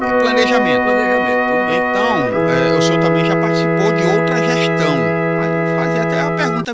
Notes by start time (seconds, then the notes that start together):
0.00 B3 F#4 B4 D#5
2.31 E3 G#4 E5